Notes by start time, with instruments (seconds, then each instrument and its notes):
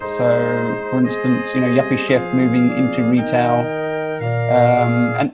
0.00 tuba G#3, trombone D#4, trumpet C5, horn C5
1.04 trombone G#4, trumpet D#5
1.58 tuba G3
2.08 tuba F3, trumpet F5
2.67 horn D5
3.16 tuba D#3, trombone A#4, horn D#5, trumpet G5
4.19 tuba A#2, horn D5, trumpet F5
4.76 trombone G#4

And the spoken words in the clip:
So, for instance, you know, Yuppiechef moving into retail. Um, and,